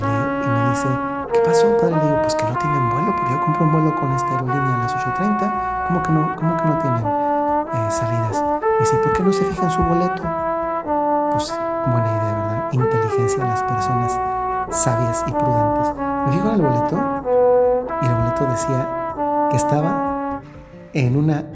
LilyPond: \new Staff \with { instrumentName = "trombone" } { \time 4/4 \tempo 4 = 94 cis'2 ais4 dis'4 | f'2. fis'4~ | fis'2 e'4 d'4 | e'4 d'8 a'4 g'8 fis'4 |
e'4 d'4 e'2 | a'8 g'8 fis'2 e'4 | d'4 cis'4 d'8 cis'8 b4 | e'2 d'4 cis'4 | }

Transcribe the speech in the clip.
le, y me dice, ¿qué pasó, padre? Le digo, pues que no tienen vuelo, pero yo compré un vuelo con esta aerolínea a las 8.30. ¿Cómo que no, cómo que no tienen eh, salidas? Me dice, ¿por qué no se fijan su boleto? Pues buena idea, ¿verdad? Inteligencia a las personas sabias y prudentes. Me fijo en el boleto y el boleto decía que estaba en una